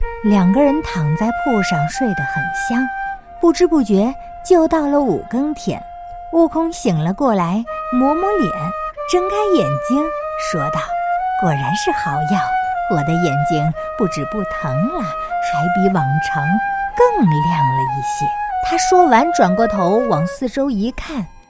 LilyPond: \new Staff \with { instrumentName = "flute" } { \time 4/4 \tempo 4 = 94 ais'2 f''4 g''4~ | g''4 f''2.~ | f''1 | dis''2 d''2 |
dis''4 f''8 fis''8 gis''4 fis''4 | f''4. dis''2~ dis''8 | f''4 g''4. gis''8 ais''4 | gis''4 fis''4 f''8 dis''8 cis''4 | }